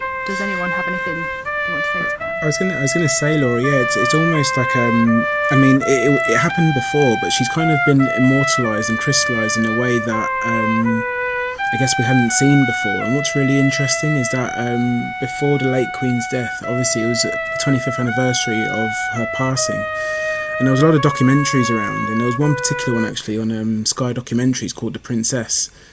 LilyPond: \new Staff \with { instrumentName = "trumpet" } { \time 4/4 \tempo 4 = 83 c''2 d''4 e''4~ | e''4 d''4 c''4 d''4 | e''4 g''4. f''8 e''4 | d''2 c''4 b'4 |
g''4 fis''4 e''2 | fis''2. e''4~ | e''4 fis''4. e''8 dis''4~ | dis''4 cis''2 b'4 | }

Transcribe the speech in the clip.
Does anyone have anything they want to say to that? I was gonna, I was gonna say, Laura. Yeah, it's it's almost like um, I mean, it, it, it happened before, but she's kind of been immortalized and crystallized in a way that um, I guess we hadn't seen before. And what's really interesting is that um, before the late Queen's death, obviously it was the 25th anniversary of her passing, and there was a lot of documentaries around, and there was one particular one actually on um, Sky Documentaries called The Princess,